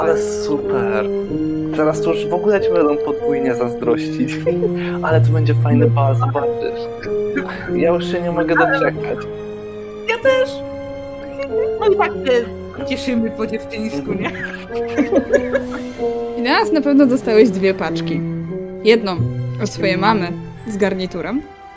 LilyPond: \new Staff \with { instrumentName = "tuba" } { \time 4/4 \tempo 4 = 94 gis4 g4 dis4 gis4 | a4 ais4 dis4 f4 | ais,2 ais4 gis8 fis8 | f4 dis4 gis2 |
cis'2 a8 gis8 fis4 | cis'2 fis4 ais4 | b4 ais4 gis4 fis4 | e4 fis4 b,4 e4 | }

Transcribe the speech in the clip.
ale super. Teraz to już w ogóle ci będą podwójnie zazdrościć. Ale to będzie fajny bal, zobaczysz. Ja już się nie mogę doczekać. Ja też! No i tak się cieszymy po dziewczynisku, nie? I teraz na pewno dostałeś dwie paczki. Jedną od swojej mamy z garniturem